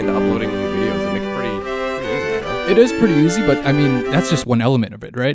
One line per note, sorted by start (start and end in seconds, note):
0.00 0.40 G2
0.00 1.21 B3
0.00 0.39 D4
0.00 0.38 G4
0.38 1.60 G3
0.38 1.20 G4
0.38 1.59 D5
1.21 2.02 G4
1.21 1.61 B4
1.60 2.01 C4
1.60 2.41 C5
1.60 2.02 E5
2.02 2.22 B3
2.02 2.42 A4
2.02 2.42 F#5
2.23 2.43 A3
2.41 2.84 B3
2.41 2.62 G4
2.41 2.82 D5
2.41 2.83 G5
2.63 2.83 F4
2.83 3.22 C#4
2.83 3.25 E4
2.83 3.62 A4
2.83 3.04 A5
3.05 3.25 G5
3.22 3.62 D4
3.22 4.04 D4
3.22 3.63 F5
3.62 4.05 B3
3.62 4.43 G4
3.62 4.04 G5
4.04 4.24 C4
4.04 4.44 C4
4.04 4.44 E5
4.27 4.44 B3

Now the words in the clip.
and the uploading videos. They make it pretty pretty easy. You know. It is pretty easy, but I mean that's just one element of it, right?